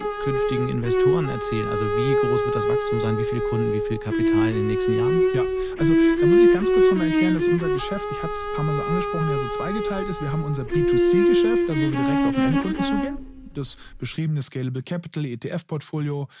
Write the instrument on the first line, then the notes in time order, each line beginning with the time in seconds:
viola
0.00 G#4
0.84 F#4
1.23 G#4
4.10 E4
4.51 F#4
5.79 E4
6.17 F4
6.61 F#4
6.95 D#4
7.38 F4
7.60 F#4
7.78 G#4
10.70 F4
11.70 D#4
11.93 C#4
12.34 C4
12.52 C#4
12.64 D#4
12.75 C#4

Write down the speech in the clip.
künftigen Investoren erzählen? Also wie groß wird das Wachstum sein? Wie viele Kunden, wie viel Kapital in den nächsten Jahren? Ja, also da muss ich ganz kurz nochmal erklären, dass unser Geschäft, ich hatte es ein paar Mal so angesprochen, ja so zweigeteilt ist. Wir haben unser B2C-Geschäft, also wo wir direkt auf den Endkunden zugehen das beschriebene Scalable Capital, ETF-Portfolio.